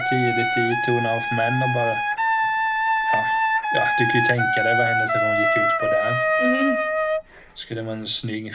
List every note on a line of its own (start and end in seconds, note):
0.00 0.70 F#5
0.70 2.15 G#5
2.17 3.61 A5
3.62 4.34 G#5
4.37 5.08 F#5
5.08 5.79 E5
5.79 7.23 D#5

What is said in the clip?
tidigt i Tona of Men och bara... Ja, ja, du kan ju tänka dig vad hennes roll gick ut på där. Mm. Skulle vara en snygg